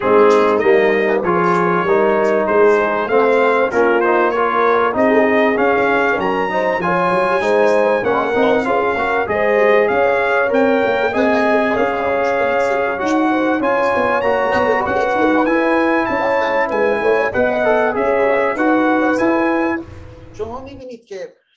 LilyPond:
<<
  \new Staff \with { instrumentName = "trumpet" } { \time 4/4 \tempo 4 = 97 gis'4 dis''4 cis''2 | c''4 f''4 ais'8 c''8 cis''4 | dis''4 f''4 ais''4 gis''4~ | gis''4 fis''4 f''4 dis''4 |
f''4 g''4 gis''4 f''4~ | f''4 fis''4 gis''4 ais''4 | fis''4 gis''4 a''4 gis''4 | fis''4 e''4 fis''4 gis''4 | }
  \new Staff \with { instrumentName = "horn" } { \time 4/4 dis'2 gis'4 ais'4 | gis'4 c''4 f'4 ais'4 | gis'2 ais'8 c''8 cis''4 | c''4 ais'4 gis'8 ais'8 c''4 |
cis''2 dis''4 cis''4~ | cis''4. c''8 cis''2 | b'2 cis''4 b'8 cis''8 | dis''4 cis''4 b'2 | }
  \new Staff \with { instrumentName = "trombone" } { \time 4/4 c'4 ais4 f'4 dis'4~ | dis'4 c'4 cis'8 dis'8 f'4 | dis'4 cis'4. dis'8 f'4 | dis'4 cis'8 dis'8 f'8 fis'8 gis'4~ |
gis'4 ais'4 gis'2~ | gis'4 fis'4 f'4 fis'4~ | fis'4 e'2. | b'8 a'8 gis'4 fis'4 e'4 | }
  \new Staff \with { instrumentName = "tuba" } { \time 4/4 gis4 g4 f4 g4 | gis4 a4 ais2 | c'4 cis'4 fis4 f8 fis8 | gis4 ais8 c'8 cis'4 gis4 |
cis'4 c'8 ais8 c'4 cis'4~ | cis'4 dis'4 cis'8 b8 ais8 b8 | cis'8 dis'8 e'4 cis'4 gis8 a8 | b4 cis'4 dis'4 e'4 | }
>>